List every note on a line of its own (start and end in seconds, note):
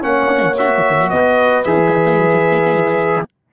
0.00 1.11 A#3
0.00 0.54 C#4
0.00 1.09 C#5
0.00 0.57 F#5
0.57 1.64 F#4
0.57 1.09 E5
1.09 1.65 B3
1.09 3.25 B4
1.09 1.63 D#5
1.64 3.25 E3
1.64 3.25 G#4
1.64 3.25 E5